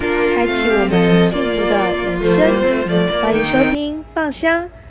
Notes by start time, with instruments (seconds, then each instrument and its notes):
0.00 cello A#3, viola D4, violin F4 A#4
0.44 cello A3, viola C4, violin F5
0.68 violin G4
0.89 cello F3, violin A4 D#5
1.31 cello A#3, viola A#3, violin F4 D5
2.21 cello F3, viola A3, violin C5
2.41 cello G3, viola A#3
2.61 viola C4
2.69 cello A3
2.85 cello F3, viola A3, violin D5
3.10 cello A#3, viola A#3
3.31 cello D#3, violin D#4 G5
3.53 viola C4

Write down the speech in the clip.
开启我们幸福的人生。欢迎收听《放香